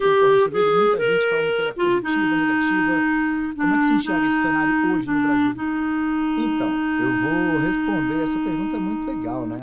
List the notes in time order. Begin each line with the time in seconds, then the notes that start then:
0.00 G4
0.51 G#4
0.97 A#4
1.76 F4
2.01 D#4
3.55 D4
4.03 D#4
5.04 D4
5.55 D#4